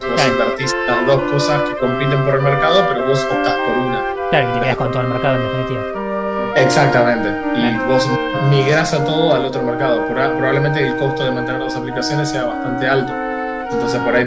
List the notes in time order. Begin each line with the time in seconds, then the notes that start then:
0.00 C4 G4 C5 E5
0.57 F4 A4 C5
0.91 E4
1.17 D4 B4 D5
1.75 C4 G4 C5 E5
2.38 B3 D5 F5
2.97 C4 C5 E5
3.28 D4 F5
3.56 D#4 G5
3.86 F4
4.15 G4 B4 F5
4.75 C4 C5 D#5
5.93 G3 A#4 D5
6.52 D4 F4 F5
7.11 D#4 G5
7.40 D4
7.73 C4 C5
8.06 A#3
8.30 G#3 F5
8.89 A#3 D4 A#4
9.48 D#3 D#4 G5
11.86 D#4 F#5
12.47 C#4
13.05 C4 A4
13.64 A#3 C#4 A#4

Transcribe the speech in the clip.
Vos Claro. invertís en las dos cosas que compiten por el mercado, pero vos optás por una. Claro, y te quedas con todo el mercado en definitiva. Exactamente. Y Claro. vos migrás a todo al otro mercado. Por- probablemente el costo de mantener dos aplicaciones sea bastante alto. Entonces por ahí